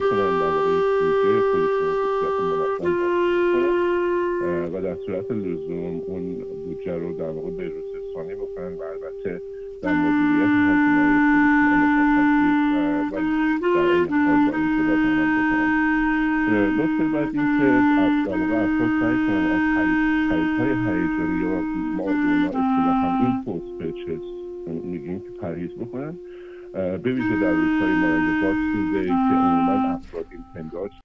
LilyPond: \new Staff \with { instrumentName = "clarinet" } { \time 4/4 \tempo 4 = 64 g'2. f'4~ | f'4 g'2.~ | g'2~ g'8 d'4.~ | d'2 dis'8 f'8 d'8 dis'8~ |
dis'2~ dis'8 d'4 dis'8~ | dis'2.~ dis'8 d'8 | c'4 f'2.~ | f'4 dis'2 c'4 | }